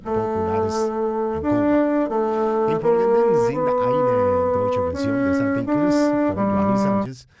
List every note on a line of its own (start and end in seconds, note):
0.04 1.41 A3
1.41 2.09 D4
2.09 2.79 A3
2.82 3.52 A#3
3.52 4.92 B3
4.92 5.63 C#4
5.65 6.35 D4
6.35 7.06 G3